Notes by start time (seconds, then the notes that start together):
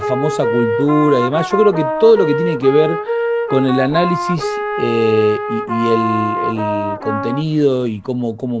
0.00 G#4
0.41 A#4
0.88 F4
1.32 F#4
1.50 F4
1.73 D#4
2.15 A#4
2.62 G#4
3.06 A#4
3.48 G#4
3.67 F#4
3.94 F4
4.40 G#4
5.68 F4
6.56 D#4
7.01 C#4